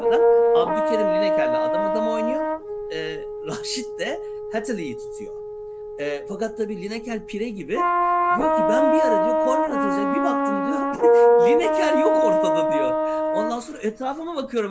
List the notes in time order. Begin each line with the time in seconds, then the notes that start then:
0.00 A#3
0.67 D#4
2.59 G#4
7.74 F4
8.41 D#4
9.69 C#4
11.00 A#3
11.62 D#4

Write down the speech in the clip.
adam. Abdülkerim Lineker'le adam adam oynuyor. Ee, Raşit de Hathaway'i tutuyor. Ee, fakat tabii Lineker pire gibi Diyor ki ben bir ara diyor korner atılacak bir baktım diyor Lineker yok ortada diyor. Ondan sonra etrafıma bakıyorum